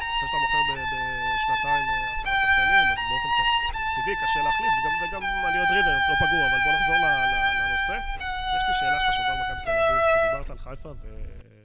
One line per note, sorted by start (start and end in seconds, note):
0.00 0.74 A#5
0.75 2.23 A5
2.25 2.96 G5
2.96 3.70 A#5
3.73 5.20 A5
5.20 8.16 G5
8.20 9.65 F#5
9.65 10.39 E5